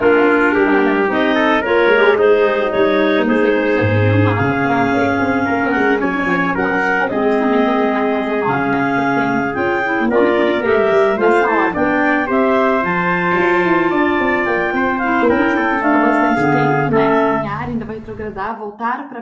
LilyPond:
<<
  \new Staff \with { instrumentName = "clarinet" } { \time 4/4 \tempo 4 = 110 ais'2 dis''4 cis''4 | c''4 cis''4 c''2 | f''2~ f''8 fis''8 gis''4 | fis''4 dis''2~ dis''8 f''8~ |
f''4. g''4 d''4 e''8~ | e''8 f''8 a''8 g''4 e''4 a''8~ | a''2~ a''8 g''4 f''8 | g''4 f''2 e''4 | }
  \new Staff \with { instrumentName = "trumpet" } { \time 4/4 f'4 g'4. a'8 ais'4 | dis'2 gis'2~ | gis'2 ais'4 cis''4 | ais'4 gis'2.~ |
gis'2~ gis'8 ais'4.~ | ais'8 c''4 d''4 c''4.~ | c''4. d''4. c''4 | ais'8 a'4. gis'4 a'4 | }
  \new Staff \with { instrumentName = "clarinet" } { \time 4/4 d'2 dis'4 f'8 g'8 | gis'4 dis'2. | cis'1~ | cis'4 c'2~ c'8 cis'8~ |
cis'4. f'8 e'8 f'4 g'8~ | g'8 f'8 e'8 d'4 g'4 f'8~ | f'2.~ f'8 e'8~ | e'4 a4 b4 cis'4 | }
  \new Staff \with { instrumentName = "tuba" } { \time 4/4 ais4 g4 c'4 ais4 | gis4 g4 gis4 gis,4 | cis4 cis'8 c'8 ais8 gis8 fis8 f8 | fis4 gis2~ gis8 cis8~ |
cis4. cis'4 ais4 a8 | g8 a4 b4 c'4 f8~ | f8 f'8 e'8 d'8 c'8 ais8 c'4 | cis'4 d'4 d4 a4 | }
>>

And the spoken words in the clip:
Essa semana eu pensei que eu preciso abrir meu mapa para ver quando que Júpiter vai tocar os pontos também que eu tenho na casa 9, né? Porque eu tenho Lua, Mercúrio e Vênus nessa ordem. É... E como o Júpiter fica bastante tempo, né, em ar, ainda vai retrogradar, voltar para